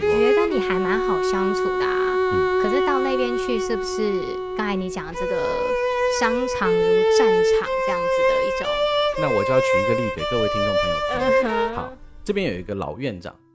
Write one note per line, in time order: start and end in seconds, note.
0.00 0.50 G#4
0.50 5.08 F#4
5.13 6.62 B4
6.62 7.63 A4
7.64 8.63 C5
8.63 9.14 D5
9.15 10.16 C5
10.18 11.19 D5
11.19 11.44 C5
11.48 11.73 A#4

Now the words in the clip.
因为我觉得你还蛮好相处的啊。嗯。可是到那边去，是不是刚才你讲的这个商场如战场这样子的一种？那我就要举一个例给各位听众朋友听。好，这边有一个老院长。